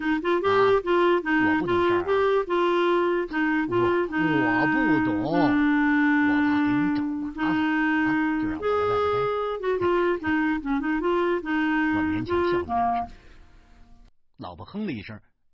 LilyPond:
\new Staff \with { instrumentName = "clarinet" } { \time 4/4 \tempo 4 = 147 dis'8 f'8 g'4 f'4 dis'4 | f'4 g'4 f'2 | dis'4 f'4 dis'2~ | dis'4 d'2.~ |
d'2 dis'2~ | dis'4 gis'2~ gis'8 fis'8 | f'4 dis'4 cis'8 dis'8 f'4 | dis'2 f'4 ais4 | }